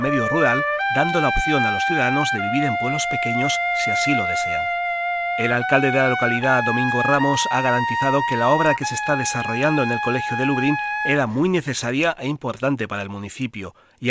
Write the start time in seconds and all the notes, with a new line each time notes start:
0.00 D5
0.78 G5
2.37 F5
5.59 F#5
6.40 G#5
7.18 A#5
8.81 G#5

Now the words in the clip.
medio rural, dando la opción a los ciudadanos de vivir en pueblos pequeños si así lo desean. El alcalde de la localidad, Domingo Ramos, ha garantizado que la obra que se está desarrollando en el Colegio de Lubrín era muy necesaria e importante para el municipio, y